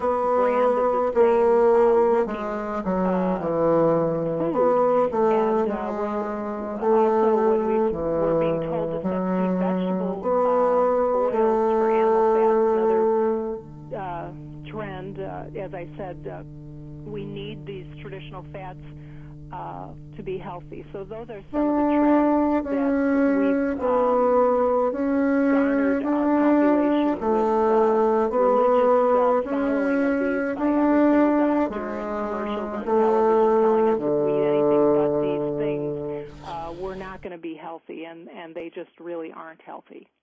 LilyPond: \new Staff \with { instrumentName = "bassoon" } { \time 4/4 \tempo 4 = 53 b4 ais4 gis8 fis8 e4 | b8 a8 gis4 a4 e4 | fis4 b4 a2 | d1~ |
d2. d'4 | cis'4 b4 cis'4 d'4 | a4 b4 cis'4 d'4 | gis4 a4 d2 | }